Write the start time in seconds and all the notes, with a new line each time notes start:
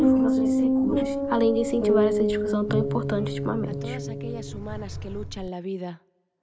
0.00 C4
0.92 C#4
1.80 G#3
2.69 C#3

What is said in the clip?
informações seguras, além de incentivar essa discussão tão importante ultimamente. A todas aquelas humanas que vida